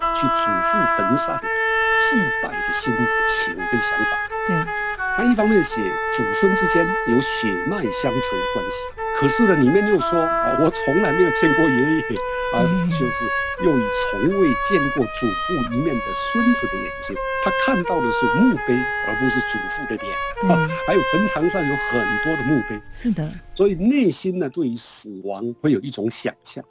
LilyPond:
\new Staff \with { instrumentName = "oboe" } { \time 4/4 \tempo 4 = 84 e'2 a'4. gis'8 | a'4 gis'4 a'8 gis'8 fis'8 gis'8 | a'2. b'4~ | b'8 a'4 gis'8 e'4 a'4~ |
a'4 b'4 cis''4 b'4 | cis''4 dis''4 cis''2 | c''4 ais'4 gis'2 | cis''8 ais'8 c''4 gis'2 | }